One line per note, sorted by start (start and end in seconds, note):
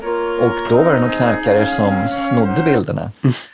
0.00 0.72 A#3
0.00 0.72 F4
0.00 1.05 A#4
0.00 0.70 C#5
0.70 1.41 C4
0.70 1.77 D#4
0.70 1.40 D#5
1.06 2.10 G#4
1.42 2.80 C#4
1.42 2.45 F5
1.77 2.11 C4
2.10 2.45 C#4
2.10 2.43 C#5
2.43 2.80 D#4
2.43 2.78 C5
2.43 2.80 F#5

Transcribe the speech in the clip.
Och då var det någon knarkare som snodde bilderna.